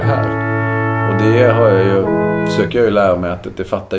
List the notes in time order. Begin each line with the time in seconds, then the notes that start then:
0.00 A2 C#4 E4 A4
2.00 E3 G#3 B4